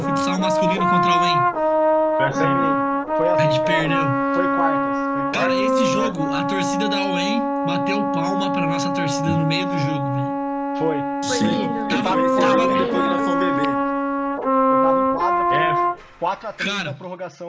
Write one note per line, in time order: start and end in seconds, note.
0.00 0.38 C#4
0.38 0.77 D#4
0.78 1.54 F4
1.54 2.31 D#4
2.31 3.06 C#4
3.06 3.83 D#4
3.84 5.36 C#4
5.36 6.13 C4
6.13 12.09 C#4
12.10 12.87 C4
12.88 14.42 C#4
14.43 15.19 C4
15.19 15.96 F4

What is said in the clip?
futsal masculino contra o EN. Foi a semi. Foi a, A gente é, perdeu. Foi quartas, foi quartas. Cara, esse jogo, a torcida da UEM bateu palma pra nossa torcida no meio do jogo, velho. Foi. Foi Sim, lindo. e foi esse Tava jogo depois que nós fomos beber. Eu tava em quadra, foi É, 4 a 3 Cara, na prorrogação.